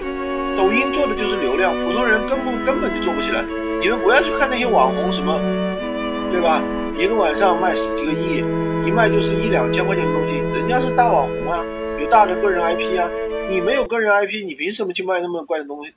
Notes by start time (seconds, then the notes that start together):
0.00 A#3 C#4 F#4 C#5
1.16 B3 D5
2.31 G#3 E4 E5
3.46 A3 C#5
4.61 F#3 F#4 D5
5.78 G#3 B3 E4
6.94 A3 C#5
8.07 E3 G#3 B4
11.54 A3 C#5
13.30 D5